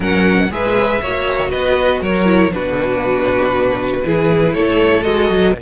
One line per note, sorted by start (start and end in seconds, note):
0.00 0.49 F#3
0.00 0.49 C#4
0.00 0.49 A#4
0.00 0.52 F#5
0.51 1.01 G#3
0.51 1.01 G#4
0.51 1.01 B4
0.51 1.50 E5
1.01 1.51 A#3
1.01 2.25 F#4
1.01 1.50 C#5
1.50 2.01 B3
1.50 2.00 B4
1.50 2.01 D#5
2.01 2.51 F#3
2.01 2.52 A#4
2.01 2.53 C#5
2.25 2.50 E4
2.52 4.04 B2
2.52 4.04 D4
2.52 4.05 F#4
2.52 4.53 B4
4.04 4.54 E3
4.04 5.03 E4
4.04 4.53 G#4
4.53 5.05 A3
4.53 5.54 A4
4.53 5.03 C#5
5.03 5.30 G#3
5.03 5.53 F#4
5.03 5.53 D#5
5.30 5.54 F#3